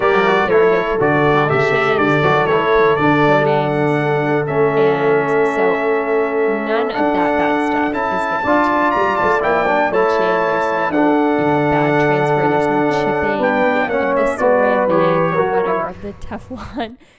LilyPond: <<
  \new Staff \with { instrumentName = "trumpet" } { \time 4/4 \tempo 4 = 121 d''4 cis''4 d''4 e''4 | d''4 cis''4 d''4 fis''4~ | fis''4 e''2.~ | e''2 fis''2 |
a''2 ais''8 a''8 g''4 | a''2 fis''2~ | fis''2. g''4 | fis''8 e''8 d''4 cis''2 | }
  \new Staff \with { instrumentName = "horn" } { \time 4/4 ais'4 a'2.~ | a'1~ | a'1~ | a'1~ |
a'4 d''2. | cis''2 a'2~ | a'2. b'4 | cis''4 b'2 ais'4 | }
  \new Staff \with { instrumentName = "trombone" } { \time 4/4 g'8 fis'8 e'4 fis'4 g'4~ | g'8 fis'8 e'4 d'2~ | d'4 cis'2.~ | cis'2 d'2 |
e'4 f'2 e'8 d'8 | e'2 d'2~ | d'1 | cis'4 fis'4 g'4 fis'8 e'8 | }
  \new Staff \with { instrumentName = "tuba" } { \time 4/4 g4 a4 d4 cis4 | d8 fis8 a4 d2~ | d4 a2.~ | a2 d'2 |
cis'4 d'4 g8 a8 ais4 | a2 d'4 d4~ | d4 d'4 cis'4 b4 | ais4 b4 e4 fis4 | }
>>